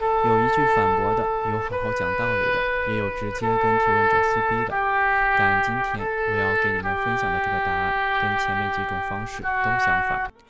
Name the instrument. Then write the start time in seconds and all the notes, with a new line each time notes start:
oboe
0.00 A4
1.71 B4
3.41 A4
4.70 G4
5.98 A4
6.83 G4
9.42 F#4